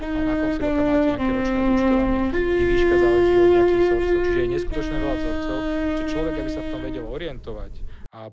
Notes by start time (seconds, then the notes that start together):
0.00 D#4
0.60 D4
1.17 C4
2.33 F4
4.71 D#4